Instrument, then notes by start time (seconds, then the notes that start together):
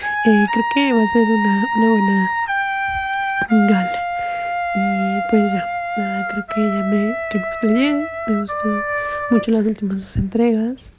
trumpet
0.00 G#5
0.48 A#5
2.47 G5
3.48 F5
6.48 E5
8.47 D5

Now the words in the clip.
eh, creo que va a ser una, una buena gala. Y pues ya, nada, creo que ya me, que me explayé. Me gustó mucho las últimas dos entregas.